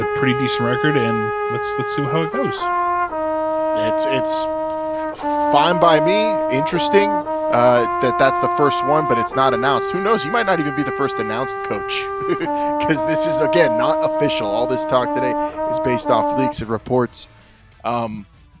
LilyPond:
\new Staff \with { instrumentName = "trombone" } { \time 4/4 \tempo 4 = 116 gis'1~ | gis'8 g'8 f'4 dis'2~ | dis'2 d'4 dis'4~ | dis'4 d'4 dis'4 f'4~ |
f'2 g'2~ | g'1 | d'4 dis'2.~ | dis'4 d'4 dis'4 d'4 | }